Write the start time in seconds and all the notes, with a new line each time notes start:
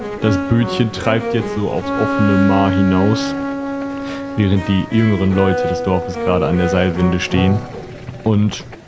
0.00 G#3
0.20 C#4
0.60 F#3
1.00 C4
1.18 A#3
1.40 G#3
1.80 C#4
4.56 D#4
4.90 E4
5.33 B3
6.14 A#3
6.54 B3
6.96 F#3
7.33 B2